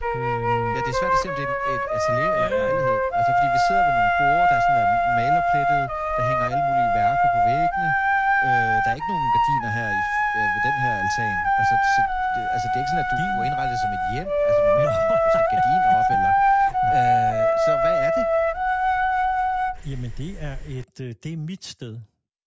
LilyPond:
\new Staff \with { instrumentName = "flute" } { \time 4/4 \tempo 4 = 97 ais'4. c''8 cis''4 dis''4 | c''4 f''2.~ | f''4. dis''4 f''4.~ | f''8 g''2 ais''4 gis''8~ |
gis''2~ gis''8 g''4 fis''8~ | fis''2. d''4 | e''4 fis''4 g''4 fis''4 | e''2 fis''2 | }